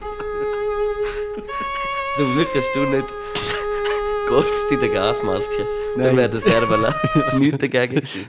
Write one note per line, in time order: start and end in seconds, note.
0.01 1.48 G#4
1.48 2.45 C#5
2.45 2.94 C5
2.94 6.38 G#4
6.41 6.89 C#5
6.89 7.38 D#5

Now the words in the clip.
Zum Glück hast du nicht Gorbs in der Gasmaske. Nein. Dann wäre der Servala nichts dagegen gewesen.